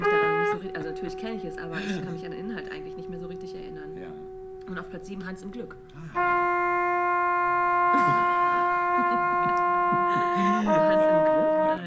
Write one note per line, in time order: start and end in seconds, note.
0.01 0.57 G#4
0.57 6.15 F#4
6.15 10.63 F4
10.67 11.78 D#4